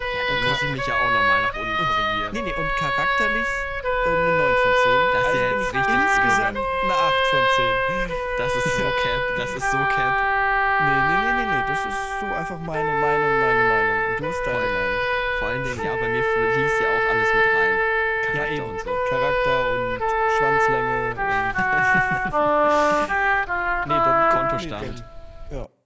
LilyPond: \new Staff \with { instrumentName = "oboe" } { \time 4/4 \tempo 4 = 78 b'4 cis''4 dis''4 cis''4~ | cis''4 b'2~ b'8 g'8~ | g'8 c''2 b'4.~ | b'8 g'2.~ g'8~ |
g'8 a'2 b'4.~ | b'8 a'2.~ a'8~ | a'8 b'4. a'4. g'8 | fis'4 d'4 g'8 f'8 e'4 | }